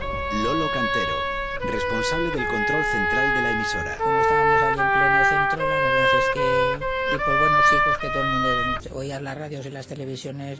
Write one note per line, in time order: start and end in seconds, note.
0.00 1.60 C#5
1.60 2.36 B4
2.36 3.96 G#4
3.99 4.77 A4
4.77 5.57 G4
5.58 6.35 C5
6.35 6.75 B4
6.80 7.17 C5
7.17 7.97 D5
7.99 8.79 D#5